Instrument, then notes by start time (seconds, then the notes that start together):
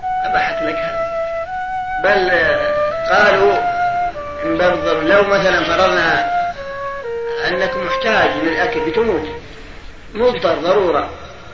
flute
0.00 F#5
0.48 E5
1.45 F#5
2.42 D5
2.90 E5
3.39 F5
4.13 D5
5.56 D#5
6.05 F5
6.55 C#5
7.02 A#4
7.50 C5
8.47 A#4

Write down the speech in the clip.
أباحت لك هذا. بل قالوا من باب لو مثلا فرضنا أنك محتاج للأكل بتموت. مضطر ضرورة.